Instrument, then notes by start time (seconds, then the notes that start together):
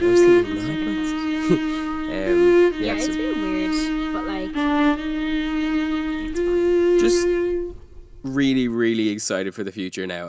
viola
0.00 F4
0.43 D#4
2.26 F4
2.71 D#4
4.54 D4
4.97 D#4
6.34 F4